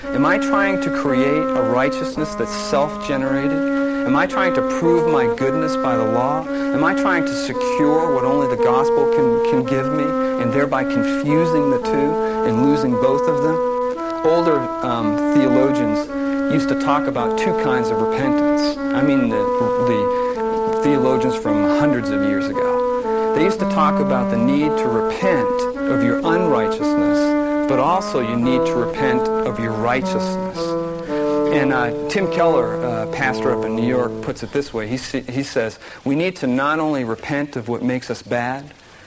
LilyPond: \new Staff \with { instrumentName = "bassoon" } { \time 4/4 \tempo 4 = 56 cis'4 c'4 gis4 cis'4 | c'8 ais8 c'4 cis'4 b4 | ais4 c'4 cis'8 b8 a4 | b4 e'4 d'4 cis'4 |
a4 d'8 cis'8 b4 a4 | d'8 cis'8 b8 a8 g4 a8 b8 | cis'8 a8 d'4 gis8 e8 a8 gis8 | fis8 e8 d4 e4 a,4 | }